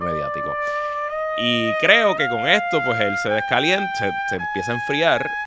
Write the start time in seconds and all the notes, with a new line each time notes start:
0.00 D5
1.09 D#5
2.18 F5
3.28 G5
4.38 G#5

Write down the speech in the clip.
mediático. Y creo que con esto, pues él se descalienta, se, se empieza a enfriar